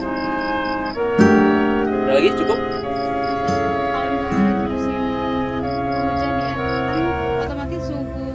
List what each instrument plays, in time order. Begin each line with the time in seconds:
0.00 bassoon G#3, clarinet D#4, oboe C5, flute G#5
0.93 bassoon A#3, clarinet A#4, oboe C#5, flute F#5
1.85 bassoon C4, clarinet G#4, oboe D#5
2.80 bassoon C#4, oboe C#5, flute F5
4.21 flute F#5
4.69 bassoon C4, oboe D#5, flute G#5
5.61 bassoon C#4, oboe C#5, flute F5
6.55 bassoon C4, clarinet A#4, flute F#5
7.03 bassoon A#3